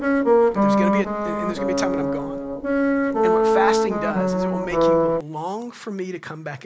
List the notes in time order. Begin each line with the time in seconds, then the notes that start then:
0.00 C#4
0.24 A#3
0.55 G3
1.03 G#3
1.54 C#3
2.63 C#4
3.14 A3
3.89 G#3
4.13 F#3
4.70 E3